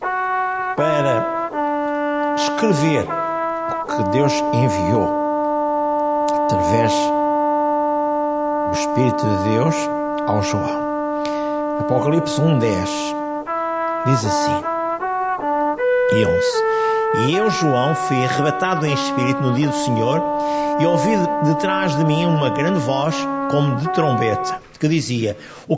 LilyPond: \new Staff \with { instrumentName = "trombone" } { \time 4/4 \tempo 4 = 78 fis'4 e'4 d'2 | e'4 d'2.~ | d'1~ | d'1~ |
d'4. e'4 d'8 e'8 fis'8 | d'8 b'4 a'4 fis'4.~ | fis'8 cis'4 d'2~ d'8~ | d'2 cis'4 fis'4 | }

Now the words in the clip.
para escrever o que Deus enviou através do Espírito de Deus ao João. Apocalipse 1:10 diz assim: e 11. E eu, João, fui arrebatado em espírito no dia do Senhor e ouvi de trás de mim uma grande voz como de trombeta que dizia: O